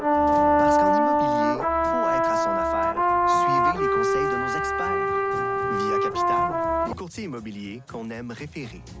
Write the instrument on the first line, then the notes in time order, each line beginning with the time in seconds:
trombone
0.00 D4
1.61 E4
2.96 F4
3.75 G4
6.13 F4
6.50 E4